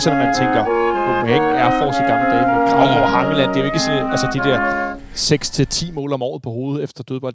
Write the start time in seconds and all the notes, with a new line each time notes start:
0.00 C#4 G#4 F5
0.32 C4 D#4 F#5
0.64 A#3 F4 C#5 G#5
0.93 G#3 C5
1.24 A#3 D#4 C#5 F#5
1.55 C4 D#5
1.87 C#4 G#4 F5
2.18 C4
2.46 A#3 A#4
2.82 G#3
3.10 F#3 D#5
3.72 G#3 C4 G#4
4.08 F#4
4.34 C#3 G#3 F4 C#5